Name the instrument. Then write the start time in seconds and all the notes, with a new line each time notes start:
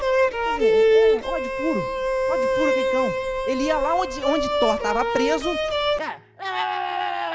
violin
0.00 C5
0.31 A#4
0.59 A4
1.22 C5
4.21 D5
4.80 A#4
5.41 D#5
5.70 D5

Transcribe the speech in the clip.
ele é, é ódio puro, ódio puro que cão. Ele ia lá onde, onde Thor estava preso, é,